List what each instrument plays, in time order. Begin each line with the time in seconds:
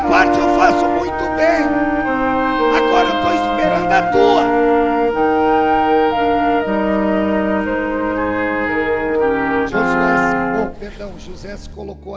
0.00 bassoon D4, clarinet F4, oboe A#4, flute F5
1.04 bassoon D#4, clarinet D#4, flute G5
1.54 bassoon D4
2.03 bassoon C4, oboe C5
2.57 bassoon A#3
3.07 bassoon G#3, flute F5
3.62 bassoon F3
4.09 bassoon A#3, clarinet D4, oboe A#4
5.11 bassoon D#3, clarinet D#4, flute G5
6.11 clarinet D4, flute F5
6.60 bassoon G3, clarinet D#4, flute D#5
7.65 bassoon G#3, flute C5
8.16 oboe G#4
8.67 bassoon D#3, flute A#4
9.19 clarinet C#4, oboe G4
9.69 bassoon F3, clarinet C4, oboe F4, flute G#4